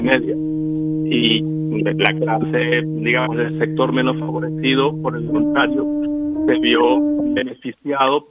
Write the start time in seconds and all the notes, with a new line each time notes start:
0.00 D#3
5.28 D4
6.34 D#4
6.86 D4